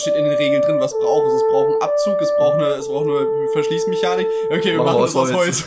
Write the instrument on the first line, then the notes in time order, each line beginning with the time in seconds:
horn
0.00 D5
0.91 A4
1.84 D5
2.78 A4